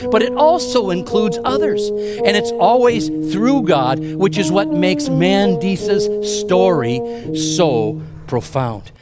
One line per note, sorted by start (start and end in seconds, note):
0.00 1.08 B3
1.09 1.45 A#3
1.47 2.17 G#3
2.17 2.89 A#3
2.89 4.34 D#3
4.35 4.68 D#4
4.68 5.04 D4
5.04 5.40 C4
5.41 5.77 A#3
5.79 6.50 G#3
6.50 7.22 A#3
7.24 7.96 D#3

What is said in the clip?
But it also includes others. And it's always through God, which is what makes Mandisa's story so profound.